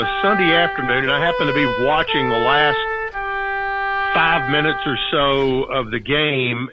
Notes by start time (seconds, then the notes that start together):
0.00 G4
1.05 B4
2.08 A4
3.12 G4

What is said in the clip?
a Sunday afternoon, and I happened to be watching the last five minutes or so of the game,